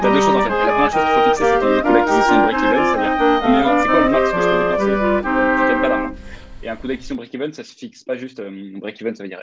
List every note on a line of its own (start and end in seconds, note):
0.00 0.46 G3
0.00 0.46 G4
0.00 0.34 D#5
0.00 0.48 A#5
0.38 0.48 D5
0.46 0.92 G#3
0.46 0.91 G#4
0.46 0.68 C5
0.46 0.92 G#5
0.68 0.90 D5
0.91 1.37 D#3
0.91 1.37 A#4
0.91 1.36 D#5
0.91 1.37 G5
1.36 1.60 A#3
1.36 1.83 G4
1.36 1.59 D5
1.36 1.60 F5
1.60 1.82 C4
1.60 1.83 C5
1.60 1.83 D#5
1.82 2.04 D4
1.82 2.06 F4
1.82 2.52 A#4
1.82 2.06 F5
2.04 2.27 D#4
2.04 2.24 G4
2.04 2.50 G5
2.24 2.49 D4
2.24 2.47 F4
2.49 3.17 C4
2.49 2.73 D#4
2.49 2.74 C5
2.49 2.95 G#5
2.74 2.97 F4
2.74 2.97 D5
2.95 3.16 D#4
2.95 3.65 D#5
2.95 3.40 G5
3.16 3.41 A#3
3.16 3.39 D4
3.40 3.62 A3
3.40 3.64 C4
3.40 3.86 F5
3.62 3.85 B3
3.62 3.84 D4
3.62 4.11 D5
3.84 4.31 C4
3.84 4.07 D#4
3.84 4.31 D#5
4.11 4.34 G4
4.11 4.78 C5
4.31 4.77 F3
4.31 4.77 G#4
4.31 5.22 D5
4.77 5.23 G3
4.77 5.00 G4
4.77 5.22 B4
5.00 5.22 F4
5.22 6.14 C4
5.22 6.13 D#4
5.22 6.13 G4
5.22 6.15 C5